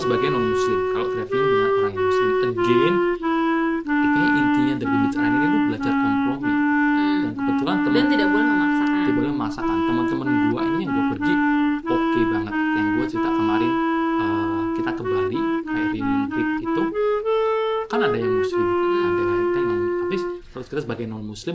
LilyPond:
\new Staff \with { instrumentName = "clarinet" } { \time 4/4 \tempo 4 = 94 fis'2 g'4 fis'4 | f'4 e'4 d'4. cis'8 | d'4 cis'4 d'4. cis'8 | d'2. e'4 |
d'8 e'8 cis'8 d'4 e'4 dis'8~ | dis'8 e'2. fis'8 | e'8 dis'8 cis'8 dis'8 e'8 gis'8 a'4 | gis'8 fis'8 f'2. | }